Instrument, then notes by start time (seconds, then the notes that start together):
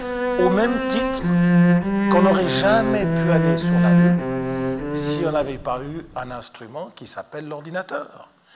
cello
0.00 B3
0.60 C4
1.22 F3
1.82 G3
2.40 C3
3.01 E3
3.61 F3
4.18 C3
4.79 D3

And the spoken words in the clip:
au même titre qu'on n'aurait jamais pu aller sur la Lune si on n'avait pas eu un instrument qui s'appelle l'ordinateur.